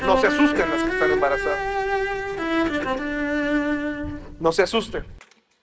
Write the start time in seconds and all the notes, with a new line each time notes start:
0.00 C4
0.25 D4
0.59 E4
0.88 F#4
1.18 G4
2.38 E4
2.68 D4
2.83 C4
2.98 D4